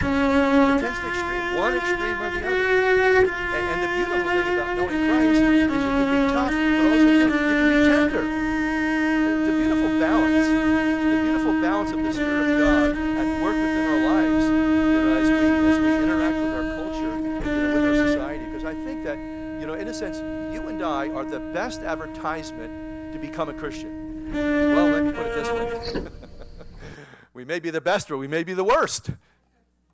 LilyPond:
\new Staff \with { instrumentName = "cello" } { \time 4/4 \tempo 4 = 74 cis'4 f'2 fis'4 | f'2 dis'4 cis'4 | dis'4 d'4 dis'2~ | dis'2. d'4 |
dis'1~ | dis'4. d'4 dis'4.~ | dis'1~ | dis'2 d'4 ais4 | }